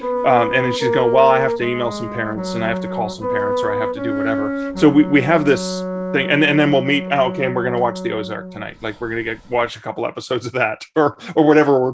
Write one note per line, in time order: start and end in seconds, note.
0.00 0.79 B3
0.79 1.58 A#3
1.60 2.35 G#3
2.35 3.14 F#3
3.20 3.94 B3
3.94 4.73 C#4
4.74 8.69 F#3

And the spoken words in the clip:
um, and then she's going, well, I have to email some parents and I have to call some parents or I have to do whatever. So we, we have this thing and, and then we'll meet. Oh, okay. And we're going to watch the Ozark tonight. Like we're going to get watch a couple episodes of that or, or whatever we're